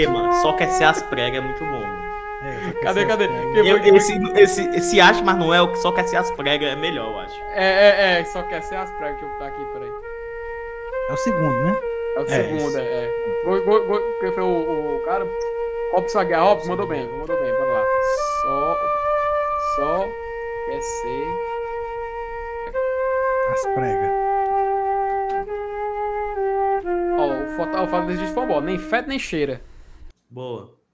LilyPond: \new Staff \with { instrumentName = "flute" } { \time 4/4 \tempo 4 = 66 f'8 fis'8 gis'2 ais'4 | gis'8 fis'8 f'4 ais'4 gis'4~ | gis'2. ais'4 | c''4 ais'2.~ |
ais'2. c''4 | d''2 ais'2~ | ais'4 c''4 g'2 | gis'4 g'8 f'8 dis'2 | }